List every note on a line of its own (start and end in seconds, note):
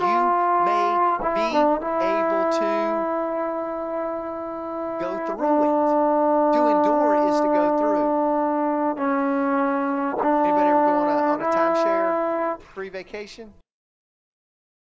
0.00 1.20 F4
1.22 1.52 E4
1.52 1.81 D4
1.81 5.38 E4
5.38 8.97 D4
8.97 10.17 C#4
10.23 11.39 D4
11.39 12.59 E4